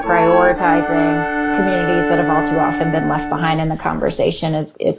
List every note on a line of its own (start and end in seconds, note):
0.00 0.54 A3
0.00 0.54 E4
0.00 0.53 C#5
0.00 0.31 A5
0.31 0.57 G5
0.54 1.46 D4
0.54 3.60 D4
0.54 3.62 A4
0.54 3.62 F#5
1.46 3.59 D3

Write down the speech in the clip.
prioritizing communities that have all too often been left behind in the conversation is, is